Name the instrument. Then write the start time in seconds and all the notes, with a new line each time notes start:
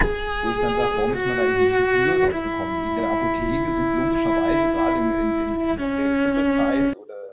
cello
0.00 G#4
1.14 F#4
2.31 E4
5.77 C#4